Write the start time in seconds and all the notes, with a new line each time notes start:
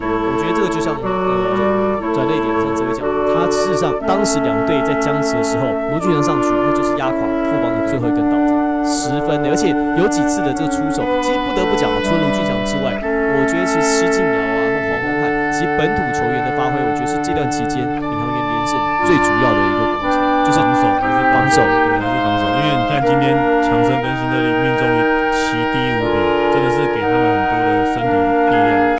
0.00 A3 E4 A4 C#5
1.01 F#3 F#4 D5
1.49 G3
1.98 A3 E4 C#5
2.97 D3 F#4 D5
3.98 A3 C#4 E5
5.99 D4 F4 D5
6.99 C#4 E4 E5
7.99 D4 F#5
8.99 D3
10.01 D4
10.52 C#4
10.99 B3 B4
11.54 A3
12.01 G3 E5
13.00 A3 C#4 A4
15.00 D3 D4 F#5
18.01 D5 A5
18.98 D4 F4
20.00 B3 D4 G5
20.99 C4 D#4 G4
21.50 A#3
21.98 G#3 C5 F5
23.01 A#3 D4 A#4
24.00 D#3 D#4 G5
25.98 D3 F4 G#5
26.99 D#3 D#4 F#5
27.99 A#3 D4 F5
28.51 G#4